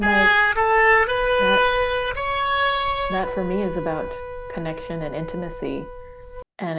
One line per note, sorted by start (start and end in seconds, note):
0.01 0.55 G#4
0.56 1.07 A4
1.07 2.14 B4
2.15 3.22 C#5
3.22 6.42 B4